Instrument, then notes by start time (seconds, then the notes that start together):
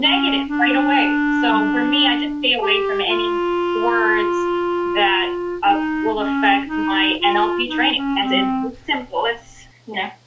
clarinet
0.00 C#4
0.47 D4
2.59 G4
3.06 F4
5.63 D#4
6.16 C#4
6.65 D#4
7.19 F4
7.66 D#4
7.94 C#4
8.19 C4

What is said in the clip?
negative right away. So mm-hmm. for me, I just stay away from any words that uh, will affect my NLP training. That's it. Mm-hmm. It's simple. It's you know.